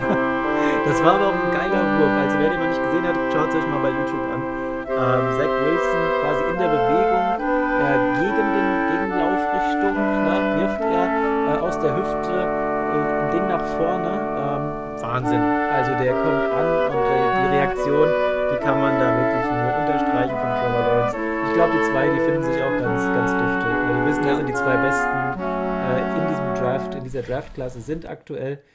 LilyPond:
<<
  \new Staff \with { instrumentName = "flute" } { \time 4/4 \tempo 4 = 71 c''2 b'4 c''4~ | c''4.~ c''16 e''2 f''16~ | f''8. g''2 fis''4 e''16~ | e''4~ e''16 d''2~ d''8.~ |
d''2 fis''4 e''4 | fis''4 d''4 e''4 fis''4 | e''8 d''8 cis''4 b'4 a'4 | gis'2 fis'2 | }
  \new Staff \with { instrumentName = "oboe" } { \time 4/4 g'1~ | g'4.~ g'16 c''2~ c''16~ | c''8. b'4 a'2 b'16~ | b'8. a'4 fis'2~ fis'16~ |
fis'2 a'4 ais'8 b'8 | cis''4 b'4 a'2 | b'4 a'4. gis'8 fis'4~ | fis'4 f'4 cis'2 | }
  \new Staff \with { instrumentName = "clarinet" } { \time 4/4 e'2 d'4 e'4~ | e'4.~ e'16 g'2 a'16~ | a'8. d'4 e'4 d'4~ d'16~ | d'8. cis'4 a2~ a16~ |
a2 d'4 g'4 | fis'2 e'4 d'8 cis'8 | b4 e'4.~ e'16 d'16 cis'4 | d'4 cis'8 b8 a2 | }
  \new Staff \with { instrumentName = "bassoon" } { \time 4/4 c8 d8 e8 f8 g4 c4~ | c4.~ c16 c'4 b4 a16~ | a8. b4 cis'4 d'4 g16~ | g8. a4 d2~ d16~ |
d2 d'4 cis'8 b8 | ais8 fis8 b4 cis'4 d'4 | gis4 a4 e4 fis4 | b,4 cis4 fis2 | }
>>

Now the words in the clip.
das war aber auch ein geiler Wurf. Also, wer den noch nicht gesehen hat, schaut es euch mal bei YouTube an. Ähm, Zach Wilson quasi in der Bewegung äh, gegen den Gegenlaufrichtung, ne, wirft er äh, aus der Hüfte äh, ein Ding nach vorne. Ähm, Wahnsinn. Also der kommt an und die Reaktion, die kann man da wirklich nur unterstreichen von Trevor Lawrence. Ich glaube, die zwei, die finden sich auch ganz, ganz dufte. Die wissen, ja. also die zwei besten äh, in diesem Draft, in dieser Draftklasse sind aktuell,